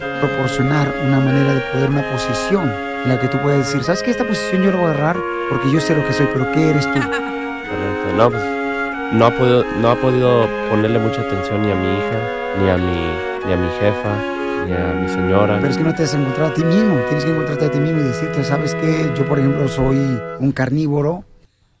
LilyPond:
<<
  \new Staff \with { instrumentName = "trumpet" } { \time 4/4 \tempo 4 = 94 f''2 g''4 gis''4 | f''2 dis''2 | cis''4 dis''4 f''4 fis''4~ | fis''4 f''4 fis''4 gis''4~ |
gis''4 f''2. | fis''4 gis''2 fis''4~ | fis''2 dis''4. e''8~ | e''1 | }
  \new Staff \with { instrumentName = "clarinet" } { \time 4/4 c''4 cis''2 dis''4 | cis''2 c''2 | ais'4 gis'2 ais'4 | gis'2 ais'4 gis'4 |
c''4 cis''2.~ | cis''4 dis''4 cis''8 gis'8 ais'4~ | ais'4 cis''4 b'2~ | b'1 | }
  \new Staff \with { instrumentName = "clarinet" } { \time 4/4 gis'2 ais'4 gis'4~ | gis'1 | f'4 dis'4 cis'2 | dis'4 cis'2 dis'4 |
gis'1 | fis'2 f'4 cis'4~ | cis'4 fis'2. | gis'1 | }
  \new Staff \with { instrumentName = "cello" } { \time 4/4 cis4 cis'4 c'8 ais8 c'4 | cis'4 cis4 gis2 | ais4 c'4 cis'4 ais4 | c'4 cis'4 ais4 c'4 |
gis4 cis'4 gis4 b4 | ais4 b4 cis'4 fis4~ | fis4 ais4 b4 b,4 | e1 | }
>>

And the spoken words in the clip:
proporcionar una manera de poder, una posición en la que tú puedes decir, ¿sabes qué? Esta posición yo la voy a agarrar porque yo sé lo que soy, pero ¿qué eres tú? Correcto. No, pues no ha podido, no ha podido ponerle mucha atención ni a mi hija, ni a mi, ni a mi jefa, ni a mi señora. Pero es que no te has encontrado a ti mismo. Tienes que encontrarte a ti mismo y decirte, ¿sabes qué? Yo, por ejemplo, soy un carnívoro